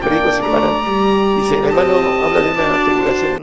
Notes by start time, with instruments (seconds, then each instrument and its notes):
0.00 double bass A#3, horn D4, viola D5, oboe G5
0.41 double bass A3, oboe A#5
0.85 double bass G3, horn G4
1.69 double bass C4, viola D#5, oboe A5
2.55 double bass D4, horn F#4, viola D5
2.98 viola C5